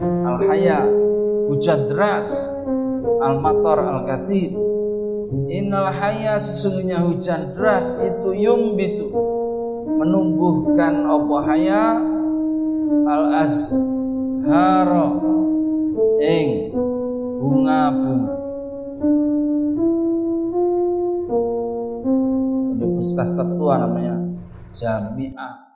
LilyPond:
\new Staff \with { instrumentName = "tuba" } { \time 4/4 \tempo 4 = 79 f8 g8 gis2 cis'8 c'8 | ais8 gis8 fis4 gis4 cis4~ | cis4 fis4 b8 ais8 gis4 | ais4 dis'4 d'4 dis'4~ |
dis'4 d'4 c'4 d'4 | dis'4 a4 b4 c'4 | cis'4 d'4 e'4 f'4 | ais4 c'4 f2 | }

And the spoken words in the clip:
al haya hujan deras, al mator al kathir. Innal haya sesungguhnya hujan deras. Itu yumbitu menumbuhkan apa haya? Al azharo ing bunga-bunga universitas tertua namanya Jami'ah